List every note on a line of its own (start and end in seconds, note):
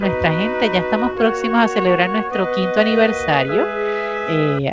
0.00 1.15 B3
0.00 1.16 D#4
0.00 2.30 F#4
0.00 1.15 B4
1.15 2.30 A#3
1.15 3.46 F#4
1.15 2.31 C#5
2.30 2.88 B3
2.30 4.59 B4
2.30 3.46 D#5
2.88 3.45 A#3
3.45 4.59 G#3
3.45 4.59 G#4
3.45 4.59 E5